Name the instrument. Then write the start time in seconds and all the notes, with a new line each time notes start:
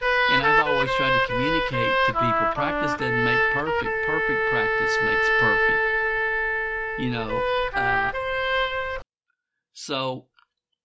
oboe
0.01 B4
0.42 A4
0.65 B4
0.86 C5
1.28 B4
1.72 C5
2.13 E4
2.55 D4
2.98 A4
3.65 A#4
3.83 A4
7.28 B4
7.72 G4
8.13 C5